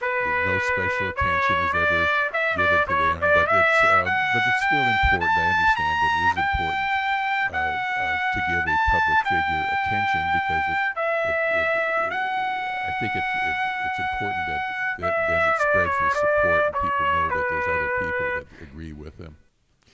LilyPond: \new Staff \with { instrumentName = "trumpet" } { \time 4/4 \tempo 4 = 104 b'2 cis''4 d''4 | e''8 d''8 cis''8 d''8 e''4 fis''4 | g''4 a''4 ais''4 g''4~ | g''4 fis''2 a''4 |
g''2. e''4~ | e''4 fis''2.~ | fis''2 e''4 d''8 cis''8 | d''4 cis''4 b'2 | }